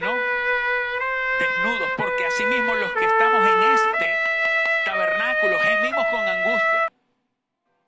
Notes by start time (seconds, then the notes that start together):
0.01 B4
0.99 C5
1.99 B4
2.95 A4
3.93 E5
4.92 D#5
5.92 E5